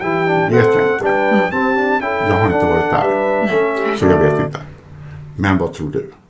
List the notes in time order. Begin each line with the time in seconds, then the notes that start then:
0.00 E3 E4 G4 G5
0.26 D4
0.48 A3 C4 A4 F#5
0.99 G3 D4 B4 G5
1.51 C4 G4 A5
1.75 D4
1.99 C#4 E4 A4 G5
2.49 D4 F#5
3.00 G3 B4 E5
3.49 A3 C#4 A4
3.74 G4
3.99 D3 A3 F#4 D5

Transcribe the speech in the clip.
vet jag inte. Mm. Jag har inte varit där, Nej, så jag vet inte. Men vad tror du?